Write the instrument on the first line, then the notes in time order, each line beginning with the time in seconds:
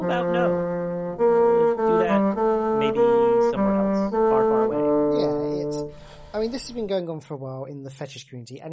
bassoon
0.00 F3
1.17 A#3
1.75 A3
2.07 G3
2.34 A3
2.94 A#3
3.55 G3
4.11 A3
4.69 D3